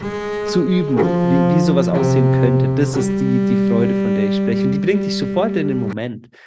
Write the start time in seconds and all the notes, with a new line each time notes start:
0.00 G#3
1.01 F3
1.96 C3
2.96 G3